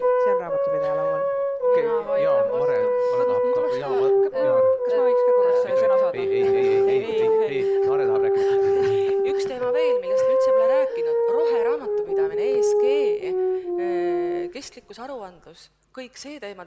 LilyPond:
\new Staff \with { instrumentName = "horn" } { \time 4/4 \tempo 4 = 132 b'4 cis''2~ cis''8 b'8 | ais'8 cis''4 b'2~ b'8~ | b'8 g'4 c''4 b'4.~ | b'8 c''4 g'2 a'8~ |
a'8 g'2.~ g'8~ | g'4 b'4 c''2 | ais'2 gis'8 g'8 gis'4~ | gis'4 fis'4 f'2 | }